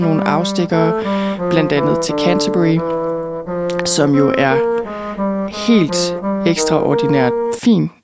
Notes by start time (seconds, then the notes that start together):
0.00 G3
0.70 A3
1.03 G3
1.37 F3
1.74 E3
2.06 D3
2.74 E3
3.45 F3
4.12 C4
4.49 A#3
4.84 G#3
5.16 G3
5.51 G#3
5.87 F3
6.21 G3
6.55 D#3
6.88 A#3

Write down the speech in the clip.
nogle afstikker, blandt andet til Canterbury, som jo er helt ekstraordinært fin.